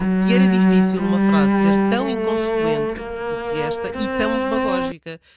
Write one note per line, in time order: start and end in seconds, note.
0.00 0.97 F#3
0.98 1.97 G3
1.97 2.96 A3
2.97 3.93 A#3
3.93 4.92 C4